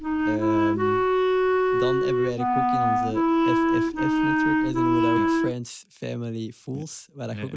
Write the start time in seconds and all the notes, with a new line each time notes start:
0.00 D#4
0.37 E4
0.75 F#4
2.34 B3
3.11 E4
3.93 D#4
4.72 E4